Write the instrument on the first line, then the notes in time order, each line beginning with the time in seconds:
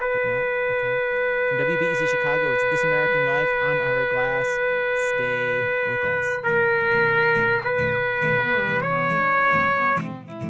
trumpet
0.00 B4
6.43 A#4
7.64 B4
8.81 C#5